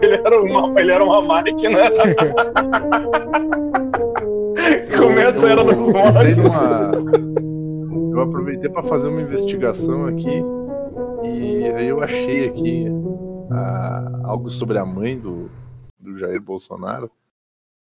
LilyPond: \new Staff \with { instrumentName = "tuba" } { \time 4/4 \tempo 4 = 129 ais4 c'4 d'4 dis'4 | a4 ais8 c'8 d'8 ais8 dis'8 d'8 | c'8 ais8 gis4 ais8 gis8 g8 gis8 | ais4 ais,4 dis2~ |
dis4 e4 fis4 b4 | g8 fis8 e4 b4 cis'8 b8 | ais8 gis8 ais4 b4 e4 | fis4 b,2. | }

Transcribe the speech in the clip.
ele era uma, ele era uma máquina. Começa a era dos mortos. Eu aproveitei para fazer uma investigação aqui e aí eu achei aqui ah, algo sobre a mãe do, do Jair Bolsonaro